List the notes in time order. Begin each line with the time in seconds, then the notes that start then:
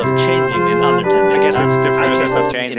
0.00 C3 E4 G4 C5
0.52 F3 F4 G#4
1.02 G3 D4 G4 B4
1.53 C3 E4 C5
2.04 C4
2.28 A#3 D4